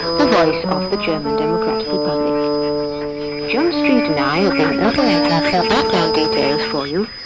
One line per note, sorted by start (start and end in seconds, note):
0.00 0.62 E3
0.62 0.90 F#3
0.90 1.21 G#3
1.22 1.84 A3
1.84 3.69 D3
3.69 4.31 D4
4.34 4.95 C#4
4.95 5.55 D4
5.55 6.79 A3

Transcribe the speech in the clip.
the voice of the German Democratic Republic. John Street and I have been operating some background details for you